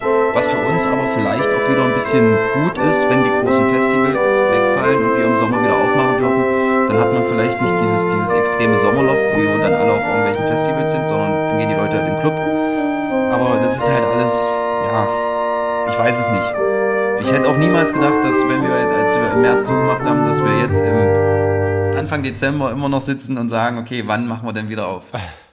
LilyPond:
<<
  \new Staff \with { instrumentName = "trumpet" } { \time 4/4 \tempo 4 = 87 e''2 d''4 c''4 | d''4 e''4 d''4 c''4 | d''4 e''4 f''2 | d''4 dis''4 f''4 g''4~ |
g''2.~ g''8 gis''8 | ais''2. f''4 | d''4 dis''4 c''4 d''4 | ais'8 c''8 a'4 g'2 | }
  \new Staff \with { instrumentName = "horn" } { \time 4/4 a'2 b'4 a'4 | g'2~ g'8 f'8 e'4 | g'2 f'4 a'4 | ais'1~ |
ais'2. c''4 | d''1~ | d''4 c''8 ais'8 a'8 g'8 a'4 | g'8 a'8 fis'4 d'2 | }
  \new Staff \with { instrumentName = "trombone" } { \time 4/4 c'8 d'8 e'2. | d'4 c'4 b4 c'4 | d'4 c'2 f'4~ | f'4 ais8 dis'4 d'8 dis'4~ |
dis'1 | f'1 | ais4 g'4 fis'8 g'8 d'4~ | d'8 dis'8 d'8 c'8 ais2 | }
  \new Staff \with { instrumentName = "tuba" } { \time 4/4 a8 b8 c'4 gis4 a4 | b4 c'4 g4 a4 | b4 c'4 a4 f4 | ais8 gis8 g8 dis8 ais4 dis4~ |
dis2 dis'8 d'8 c'4 | ais1 | g4 c'8 d'8 dis'4 fis4 | g8 c8 d4 g,2 | }
>>